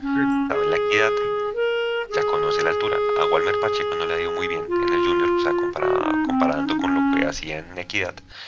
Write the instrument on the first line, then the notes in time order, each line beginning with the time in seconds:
clarinet
0.00 C#4
0.50 G#4
1.53 A#4
2.09 G#4
4.68 F4
5.77 F#4
6.00 D#4
6.26 C4
6.52 C#4
6.65 D#4
6.78 C#4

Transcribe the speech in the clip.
estaba en la equidad, ya conoce la altura. A Walmer Pacheco no le ha ido muy bien en el Junior, o sea, comparando con lo que hacía en equidad,